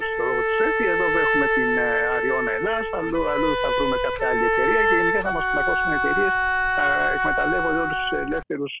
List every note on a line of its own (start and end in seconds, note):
0.00 3.13 A4
3.13 4.19 B4
4.19 5.24 A4
5.24 8.40 F#4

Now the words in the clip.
στο λόγο του ΣΕΦΙ. Εδώ έχουμε την ε, Αριώνα Ελλάς, αλλού, αλλού θα βρούμε κάποια άλλη εταιρεία και γενικά θα μας πλακώσουν εταιρείες να εκμεταλλεύονται όλους τους ελεύθερους